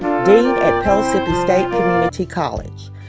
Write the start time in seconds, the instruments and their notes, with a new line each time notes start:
0.00 bassoon D4, clarinet F4, oboe A4, flute F5
0.21 bassoon C4
0.42 bassoon A#3, oboe D5, flute G5
0.83 bassoon C4, clarinet E4, oboe C5
1.25 bassoon F3, clarinet F4, flute A5
1.47 flute G5
1.69 bassoon A#3, oboe D5, flute F5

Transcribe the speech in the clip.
dean at Pellissippi State Community College.